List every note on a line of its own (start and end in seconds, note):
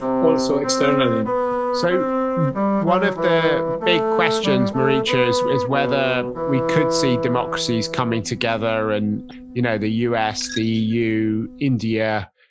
0.00 0.63 C3
0.63 1.25 C4
1.25 1.88 B3
1.89 2.53 C4
2.54 2.84 G3
2.84 3.15 F#3
3.15 3.78 E3
3.80 4.42 A3
4.42 4.72 G3
4.72 5.04 A3
5.06 5.69 B3
5.69 6.32 B2
6.34 8.21 E3
8.21 11.98 B3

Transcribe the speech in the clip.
also externally. So one of the big questions, Marietje, is, is whether we could see democracies coming together and, you know, the US, the EU, India